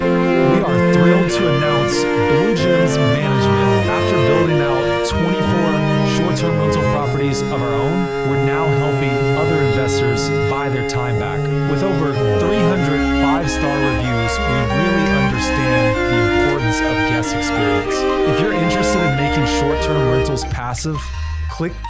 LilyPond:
<<
  \new Staff \with { instrumentName = "violin" } { \time 4/4 \tempo 4 = 94 f'4 c''4 d''4 ais'4 | c''8 d''8 dis''2 d''4 | dis''2 c''4 f''4~ | f''1~ |
f''2. dis''4 | f''4 gis''4 f''4 g''4 | gis''4 f''4 g''4 f''4 | dis''4 f''2 dis''4 | }
  \new Staff \with { instrumentName = "violin" } { \time 4/4 c'4 f'2.~ | f'4 ais'4 c''4 ais'4~ | ais'2 gis'2~ | gis'1~ |
gis'1~ | gis'2 cis''2 | c''4. ais'2 gis'8 | g'4 c''4 ais'2 | }
  \new Staff \with { instrumentName = "viola" } { \time 4/4 a8 g8 a4 ais4 d'4 | c'4 g'4 f'2 | dis'2. cis'4~ | cis'1~ |
cis'2. gis4 | cis'4 dis'4 ais'2 | dis'4 f'4 dis'4 d'4 | dis'2 d'4 g'4 | }
  \new Staff \with { instrumentName = "cello" } { \time 4/4 f8 e8 f4 ais,4 ais4 | a4 g4 a4 ais4 | g2 gis4 cis4~ | cis1~ |
cis2 cis'4 c'4 | cis'4 c'4 ais8 gis8 g4 | c'4 d'4 dis'4 ais4 | c'8 ais8 gis4 ais4 dis4 | }
>>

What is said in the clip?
We are thrilled to announce Blue Gems Management. After building out 24 short term rental properties of our own, we're now helping other investors buy their time back. With over 300 five star reviews, we really understand the importance of guest experience. If you're interested in making short term rentals passive, click